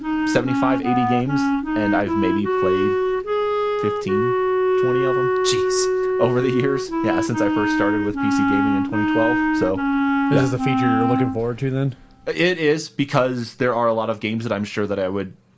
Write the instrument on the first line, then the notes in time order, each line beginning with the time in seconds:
clarinet
0.00 D#4
0.42 C#4
0.81 B3
1.25 C#4
1.62 D#4
2.04 E4
2.41 F#4
3.23 G#4
4.04 F#4
6.88 E4
7.30 D#4
8.12 C#4
8.89 D#4
9.73 C#4
10.54 C4